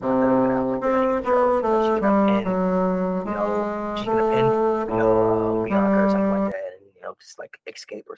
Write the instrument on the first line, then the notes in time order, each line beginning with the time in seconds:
bassoon
0.01 C3
0.80 C4
1.24 B3
1.61 A3
2.00 G3
2.44 F#3
3.24 G#3
4.05 A3
4.87 A2
5.69 G3